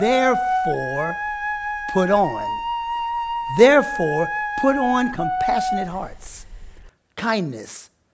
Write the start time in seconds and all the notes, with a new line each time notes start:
0.00 F#5
0.73 G#5
2.22 A#5
3.67 G#5
5.15 F#5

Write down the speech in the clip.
therefore put on. Therefore, put on compassionate hearts, kindness,